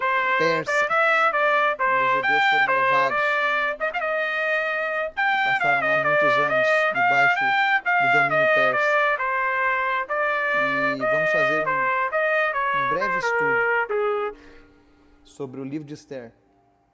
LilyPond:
\new Staff \with { instrumentName = "trumpet" } { \time 4/4 \tempo 4 = 134 c''4. d''8 e''4 d''4 | c''4 g''4 c''4 d''4~ | d''8 dis''16 f''16 dis''2~ dis''8 g''8~ | g''8 f''8 dis''8 d''4 dis''4 f''8~ |
f''8 g''4 f''4 dis''4 d''8~ | d''8 c''2 d''4.~ | d''8 dis''4. c''4 dis''4 | cis''4 c''8 ais'4. gis'4 | }